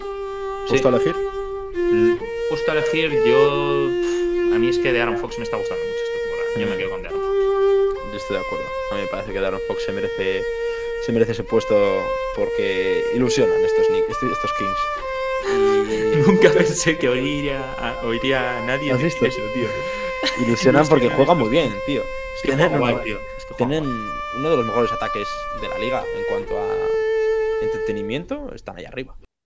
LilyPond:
\new Staff \with { instrumentName = "viola" } { \time 4/4 \tempo 4 = 68 g'2 f'8 ais'4 a'8 | f'2 ais'2 | g'4 c''4. ais'4.~ | ais'4 c''4 ais'4 a'4 |
d''4 c''8 g'8 a'4 c''4~ | c''1~ | c''2. d''4~ | d''4 c''8 ais'8 a'2 | }